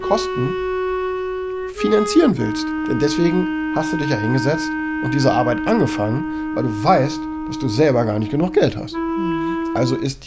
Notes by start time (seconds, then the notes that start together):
0.00 F#4
1.74 G#4
2.34 D#4
8.90 E4